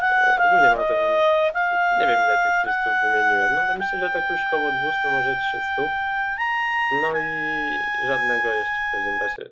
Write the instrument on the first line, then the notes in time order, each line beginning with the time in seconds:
clarinet
0.00 F#5
0.38 F5
0.76 D#5
1.53 F5
2.65 F#5
3.78 G5
6.37 A#5
7.12 G#5